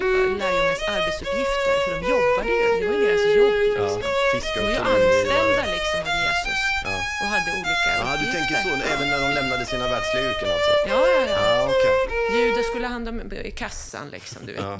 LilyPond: \new Staff \with { instrumentName = "violin" } { \time 4/4 \tempo 4 = 149 fis'4 cis''4 dis''4 cis''4~ | cis''4 b'4 ais'4 gis'4~ | gis'2 cis''4 dis''4 | c''4 cis''4 dis''4 f''4 |
g''4 gis''2 f''4 | g''2 f''2 | dis''2 d''4 c''4 | d''4 c''4 ais'2 | }